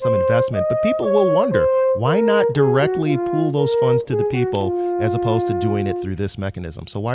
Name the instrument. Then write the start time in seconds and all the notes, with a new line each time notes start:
horn
0.00 C5
0.53 D#5
1.02 C#5
1.51 C5
2.04 A#4
2.55 G#4
2.79 F#4
3.05 F4
3.55 A#4
4.09 G#4
4.33 F#4
4.59 F4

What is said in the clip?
some investment. But people will wonder why not directly pool those funds to the people as opposed to doing it through this mechanism? So why